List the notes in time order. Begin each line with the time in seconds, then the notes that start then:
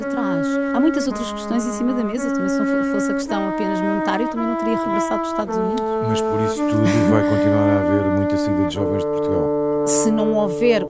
0.00 C#4
1.09 G#3
2.15 C#4
3.27 D#4
4.35 E4
5.47 A3
6.55 D4
8.73 D3